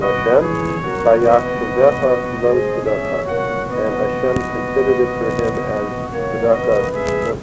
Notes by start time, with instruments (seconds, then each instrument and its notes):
0.00 tuba B3, trombone F#4, horn B4, trumpet D#5
0.40 tuba E3, trombone G#4, trumpet C#5
0.82 tuba F#3, trombone F#4, horn A#4
1.21 tuba B3, horn B4, trumpet D#5
2.44 tuba G#3, trombone G#4, horn C5
2.82 tuba C#4, horn C#5, trumpet E5
3.25 tuba A#3, trombone F#4, trumpet F#5
3.67 tuba B3, horn B4, trumpet D#5
6.11 tuba A#3, trumpet C#5, horn C#5
6.52 tuba B3, horn B4, trumpet D#5
6.74 tuba A#3
6.92 tuba G#3, trombone G#4, trumpet E5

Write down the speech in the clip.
Hashem, Vayachshaveha lo tzedakah. And Hashem considered it for him as tzedakah, we'll